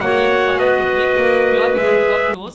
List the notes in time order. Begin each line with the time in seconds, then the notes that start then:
0.00 A#3 F#4 C#5 F#5
0.57 B3 B4 D#5
1.16 A#3
1.75 G#3 G#4 E5